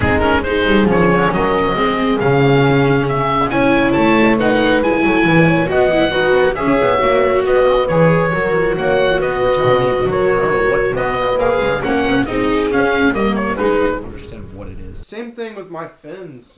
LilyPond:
<<
  \new Staff \with { instrumentName = "oboe" } { \time 4/4 \tempo 4 = 137 gis'8 ais'8 c''4 cis''4 dis''4~ | dis''4 f''2 e''4 | gis''4 a''4 fis''4 gis''4~ | gis''4 fis''2 e''4~ |
e''4 dis''4 cis''2 | fis''4 dis''2 cis''4~ | cis''4 dis''4 f''4 fis''4 | dis''4 f''4 dis''8 cis''8 b'4 | }
  \new Staff \with { instrumentName = "horn" } { \time 4/4 dis'4 gis'2 ais'4 | gis'1 | cis''2 b'4. a'8 | b'8 cis''8 dis''4 b'4 cis''4~ |
cis''4 b'2 ais'4 | cis''4 b'2 ais'4~ | ais'4 b'2 ais'4 | gis'2 ais'4 gis'4 | }
  \new Staff \with { instrumentName = "viola" } { \time 4/4 c'8 cis'8 dis'4 cis'2 | c'4 cis'2. | e'2 dis'4 e'4~ | e'4 fis'8 e'8 fis'4 gis'4 |
fis'2 gis'4 fis'4~ | fis'1~ | fis'2 gis'4 cis'4 | dis'4 cis'4 ais4 dis'4 | }
  \new Staff \with { instrumentName = "double bass" } { \time 4/4 gis4. g8 f4 fis4 | gis4 cis2. | cis'4 a2 gis8 fis8 | e4 b4 dis'4 cis'8 b8 |
ais4 b4 e4 fis4 | ais4 b4 b,4 fis4~ | fis4 b4 ais8 gis8 ais4 | c'4 cis'4 g4 gis4 | }
>>